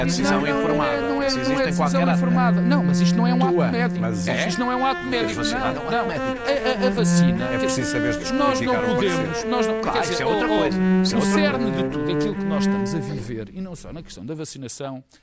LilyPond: \new Staff \with { instrumentName = "cello" } { \time 4/4 \tempo 4 = 146 f8 g8 a4 ais4 c'4 | f1~ | f2. f'4~ | f'8 e'8 d'8 c'8 ais4 c'8 ais8 |
a8 g8 f4 c'4 d'4 | c'4 b4 c'8 ais8 a4 | ais4 dis'4 fis4 g4 | c4 d4 g2 | }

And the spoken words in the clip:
a decisão não, não, informada. Não é, não é, Isso não existe é decisão informada. Não, mas isto não é um Tua, ato médico. mas É. isto- não é um ato médico. Não, é um ato não. médico. A, a- a vacina... É preciso saber Nós não um podemos... Nós não, Claro, quer dizer, isso é outra coisa. Isso é o outra cerne coisa. de tudo, aquilo que nós estamos a viver, e não só na questão da vacinação,